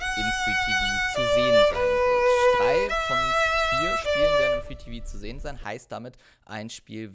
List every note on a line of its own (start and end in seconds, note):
0.00 1.15 F#5
1.15 1.72 D5
1.74 2.88 B4
2.88 4.04 E5
4.04 4.62 D5